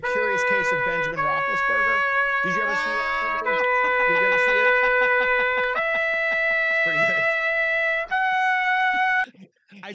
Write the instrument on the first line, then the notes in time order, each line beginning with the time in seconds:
trumpet
0.03 B4
1.15 C#5
3.44 B4
5.74 E5
8.10 F#5